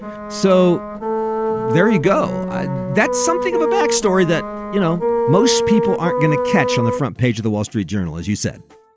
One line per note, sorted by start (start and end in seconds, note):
0.00 1.00 G#3
1.00 2.00 A3
2.03 3.01 F#3
3.01 3.50 B3
3.50 4.00 A#3
4.00 4.99 G#3
4.99 5.99 A#3
6.00 7.00 B3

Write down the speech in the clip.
So there you go. Uh, that's something of a backstory that you know most people aren't going to catch on the front page of the Wall Street Journal, as you said.